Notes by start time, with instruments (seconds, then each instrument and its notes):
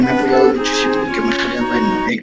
0.00 cello B3, clarinet D4, viola B4, flute F#5
0.31 viola A4
0.54 cello C4, clarinet D#4, viola G#4, flute G#5
1.06 cello C#4, clarinet F4, viola C#5
1.57 cello D#4, clarinet F#4, flute A#5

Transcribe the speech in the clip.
me ha apoyado muchísimo y que me ha apoyado en,